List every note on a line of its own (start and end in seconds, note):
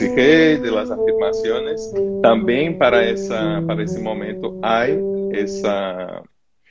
0.00 0.95 B3
0.95 1.92 A3
1.92 2.38 G3
2.38 2.87 F#3
2.89 3.37 G3
3.37 3.84 E3
3.84 4.81 F#3
4.82 5.76 G3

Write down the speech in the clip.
y G, de las afirmaciones, también para, esa, para ese momento hay esa,